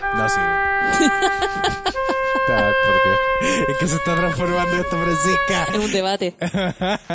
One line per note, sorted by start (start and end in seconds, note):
0.00 1.94 G4
1.94 3.87 C5
3.87 4.35 C#5
4.37 4.81 C5
4.81 5.78 C#5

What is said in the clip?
No, sí. Ay, por Dios. Es que se está transformando esto, Francisca. En un debate.